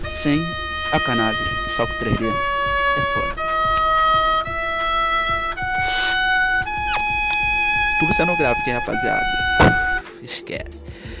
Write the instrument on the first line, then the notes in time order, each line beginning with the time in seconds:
oboe
0.03 D#5
2.21 C#5
3.36 D#5
4.44 E5
5.56 F#5
6.65 G#5
8.91 F#5